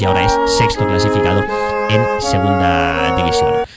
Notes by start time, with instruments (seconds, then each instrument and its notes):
0.00 bassoon A#3, saxophone C#4, violin A#4, flute G5
0.38 flute A#5
0.72 bassoon C4, saxophone D#4, violin G#4, flute G#5
1.45 bassoon G#3, saxophone G#4, violin C5
2.21 bassoon C#4, violin C#5, flute F5
2.92 bassoon C4, saxophone A#4, flute F#5
3.28 bassoon A#3